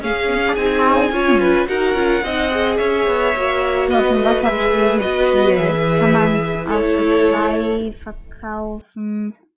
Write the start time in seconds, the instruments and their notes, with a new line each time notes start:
0.00 cello C#4, viola C#4, violin G#4 F5
0.55 cello C4, viola D#4, violin G#5
1.11 cello C#4, viola F4, violin C#5
1.40 violin B4
1.67 cello D#4, viola F#4, violin A#4 F#5
1.93 cello C#4, viola F4
2.23 cello C4, viola D#4, violin D#5
2.50 viola G#4
2.77 cello C#4, violin C#5 E5
3.06 cello B3
3.35 cello A#3, viola F#4
3.89 cello B3, violin B4 D#5
4.15 cello A3
4.42 cello G#3, viola G#4, violin E5
4.71 cello A3
5.00 cello B3, viola F#4, violin D#5
5.56 cello E3, viola G#4, violin E5
6.65 cello A3, viola E4, violin A4 C#5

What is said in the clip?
bisschen verkaufen. So, von was habe ich denn hier viel? Kann man auch so zwei verkaufen.